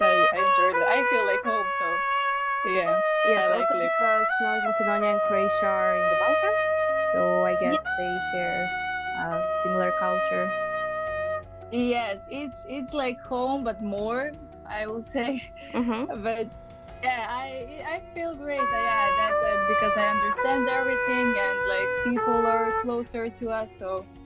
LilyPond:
\new Staff \with { instrumentName = "trumpet" } { \time 4/4 \tempo 4 = 84 dis''8 cis''8 b'4 cis''2 | dis''4 e''4 fis''8 e''8 dis''4~ | dis''2. fis''4~ | fis''4 dis''2. |
e''1~ | e''1~ | e''2 cis''4 d''4 | cis''8 b'2~ b'8 a'4 | }